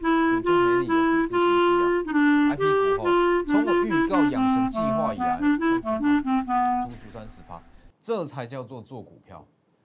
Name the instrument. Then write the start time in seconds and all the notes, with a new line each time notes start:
clarinet
0.00 E4
0.42 F4
0.85 E4
1.30 F4
2.05 D#4
2.12 D4
2.57 G4
3.01 F4
3.45 D4
3.64 F4
3.87 E4
4.09 D4
4.31 C4
4.71 A3
5.16 B3
5.38 D4
5.58 E4
5.82 A3
5.99 D4
6.22 C4
6.45 B3